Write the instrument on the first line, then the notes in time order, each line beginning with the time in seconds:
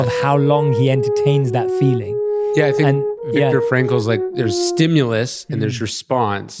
horn
0.00 B4
0.31 A#4
0.89 G#4
1.44 F#4
2.01 G#4
3.17 A#4
3.75 G#4
4.05 F#4
4.31 F4